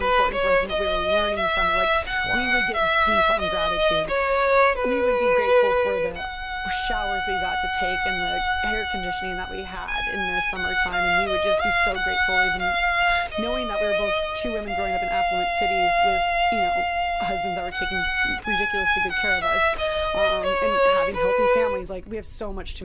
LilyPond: \new Staff \with { instrumentName = "violin" } { \time 4/4 \tempo 4 = 88 b'8 cis''8 dis''4 e''4 fis''4 | e''4 dis''4 cis''4 b'4~ | b'4 fis''2.~ | fis''2~ fis''8 gis''4 fis''8 |
f''8 dis''8 f''8 fis''4 f''4 dis''8~ | dis''4. f''2~ f''8~ | f''2 fis''4 gis''4 | fis''8 e''8 dis''4 cis''4 b'4 | }